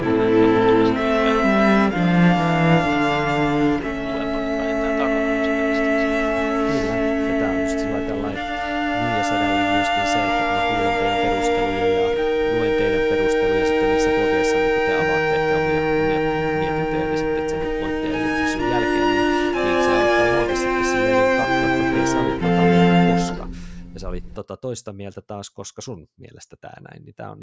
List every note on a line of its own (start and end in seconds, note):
0.00 0.96 A2
0.00 1.93 C4
0.00 0.95 E4
0.00 0.95 A4
0.95 1.43 A3
0.95 10.24 A4
0.95 1.90 E5
1.43 1.90 G3
1.90 2.37 F3
1.90 3.81 D4
1.90 3.80 F5
2.37 2.84 E3
2.84 3.79 D3
3.81 8.32 A3
3.81 8.34 C#4
3.81 8.34 E5
8.32 10.23 D4
8.32 12.14 D4
8.32 12.15 F5
10.24 12.14 A#3
10.24 19.55 A#4
12.14 18.57 D#4
12.14 14.99 D#4
12.14 18.12 G5
14.99 17.61 D#3
17.63 18.59 D#4
18.12 18.59 G#5
18.57 19.53 D4
18.57 21.43 F4
18.57 19.53 A#5
19.53 20.01 C4
19.53 20.46 D5
19.53 20.47 G#5
20.02 20.49 A#3
20.46 21.41 C4
20.46 21.89 C5
20.46 22.38 G5
21.41 22.37 C3
21.41 22.39 E4
21.91 22.39 A#4
22.39 23.35 F3
22.39 23.34 C4
22.39 23.35 A4
22.39 23.36 F5